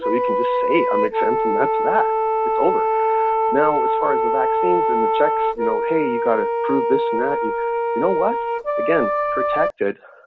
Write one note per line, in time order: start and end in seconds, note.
0.00 1.10 B4
1.10 5.54 A4
5.56 8.61 A#4
8.64 9.70 D5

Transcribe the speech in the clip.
So you can just say I'm exempt, and that's that. It's over. Now, as far as the vaccines and the checks, you know, hey, you got to prove this and that. You, you know what? Again, protected